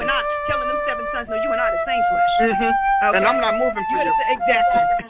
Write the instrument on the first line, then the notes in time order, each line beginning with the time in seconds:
flute
0.00 D5
1.27 E5
1.85 F5
2.48 G5
3.10 E5
3.75 A5
4.38 F5